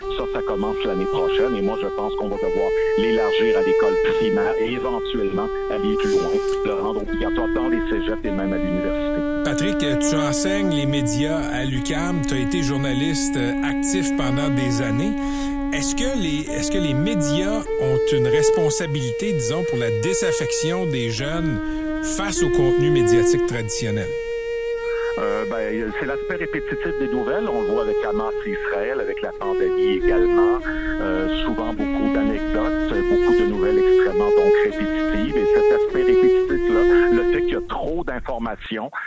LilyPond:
\new Staff \with { instrumentName = "viola" } { \time 4/4 \tempo 4 = 51 g'2 a'2 | g'2 e'4 d'4~ | d'2 cis'2~ | cis'2 d'4 a'4 |
ais'2 dis'4 f'4 | ais'2 gis'2~ | gis'4 fis'8 f'8 dis'4 cis'8 dis'8 | f'8 fis'8 gis'8 dis'8 gis'8 fis'8 f'4 | }